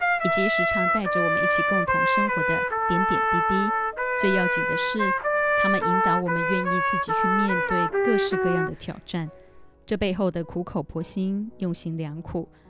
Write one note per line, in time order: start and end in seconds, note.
0.00 0.19 F5
0.19 1.03 E5
1.04 1.87 D5
1.87 2.28 C5
2.28 2.69 B4
2.70 3.95 A4
3.97 4.98 B4
4.98 5.19 C5
5.23 5.80 D5
5.80 6.22 A4
6.26 6.64 B4
6.64 7.05 C#5
7.08 7.48 A4
7.48 7.69 B4
7.69 7.90 A4
7.93 8.31 G4
8.31 8.72 F#4